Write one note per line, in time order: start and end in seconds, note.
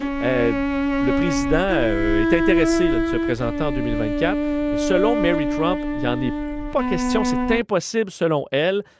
0.00 1.66 C#4
1.68 3.37 E4
3.38 6.76 D4
6.76 7.61 B3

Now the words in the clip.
euh, le président euh, est intéressé de se présenter en 2024. Mais selon Mary Trump, il n'y en est pas question. C'est impossible selon elle.